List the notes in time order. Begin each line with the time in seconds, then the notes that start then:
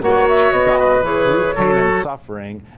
0.00 A#3 F#4 C#5 F#5
0.28 E5
0.51 B3 D#5
0.78 B4
1.02 E3 G#4 C#5
1.55 F#3 F#4 A4